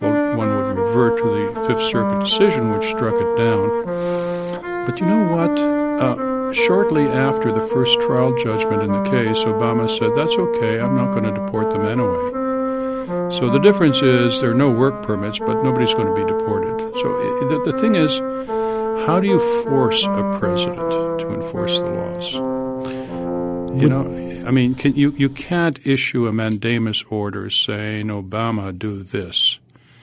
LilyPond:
\new Staff \with { instrumentName = "bassoon" } { \time 4/4 \tempo 4 = 78 d'8 c'8 ais4 a8 g8 a4 | ais4 f4 f'8 dis'8 d'4 | c'8 ais8 a4 ais4 a8 g8 | a4 ais4 g4 a8 b8 |
c'4 f8 g8 c'4 gis4 | a2 b4 c'4 | a4 ais8 a8 g8 f8 e4 | f4 c4 f,2 | }